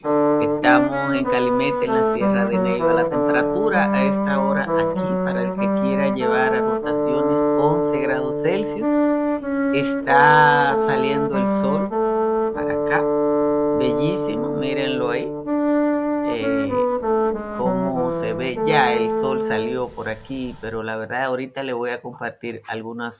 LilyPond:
\new Staff \with { instrumentName = "bassoon" } { \time 4/4 \tempo 4 = 97 d4 d'8 cis'8 b4 a8 g8 | fis8 e8 d4 g4. e8 | fis4 g4 a4 d4~ | d2~ d16 d'4 cis'8.~ |
cis'16 b4 a4 g4 a8.~ | a16 d2.~ d8.~ | d4 d'4. cis'8 b8 a8 | gis8 fis8 e4 a2 | }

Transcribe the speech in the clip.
Estamos en Calimete, en la Sierra de Neiva. La temperatura a esta hora aquí, para el que quiera llevar anotaciones, 11 grados Celsius. Está saliendo el sol para acá. Bellísimo, mírenlo ahí. Eh, cómo se ve. Ya el sol salió por aquí, pero la verdad ahorita le voy a compartir algunas